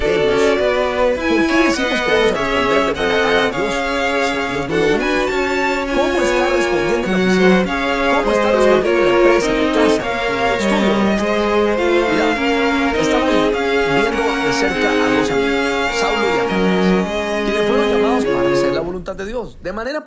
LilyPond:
<<
  \new Staff \with { instrumentName = "violin" } { \time 4/4 \tempo 4 = 102 d''2 gis''4 fis''4 | e''4 fis''4 f''2 | fis''8 gis''8 a''4 gis''2 | fis''4 f''4 dis''4 cis''4 |
dis''4 f''4 dis''2 | f''2 dis''4 f''4 | fis''2 f''2 | dis''2. cis''4 | }
  \new Staff \with { instrumentName = "violin" } { \time 4/4 a'4 b'4. cis''8 dis''4 | cis''4 dis''4 cis''2 | a'8 b'8 cis''2.~ | cis''8 c''8 cis''4 c''4 ais'4~ |
ais'8 a'8 cis''2 c''4~ | c''4 ais'4. gis'4. | ais'4 gis'2 ais'4~ | ais'4 gis'2. | }
  \new Staff \with { instrumentName = "viola" } { \time 4/4 fis'2 e'4 b'8 a'8 | gis'4 a'4 gis'2 | fis'2 f'2 | fis'4 gis'4. fis'8 f'4 |
dis'4 ais'2 gis'4 | f'8 dis'8 cis'4 dis'4 cis'4~ | cis'4 dis'4 cis'2~ | cis'2 c'4 f'4 | }
  \new Staff \with { instrumentName = "cello" } { \time 4/4 d'8 cis'8 b4 e'4 b4 | cis'4 c'4 cis'2 | d'4 cis'4. b8 ais4 | fis4 cis'4 gis4 ais4 |
c'4 ais4 g4 gis4 | a4 ais4 c'4 cis'4 | ais4 c'4 cis'4 ais4 | fis4 gis2 cis4 | }
>>